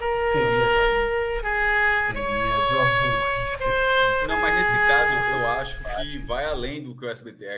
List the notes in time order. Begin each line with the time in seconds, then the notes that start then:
0.00 A#4
1.43 G#4
2.14 C#5
3.59 C5
4.28 G#4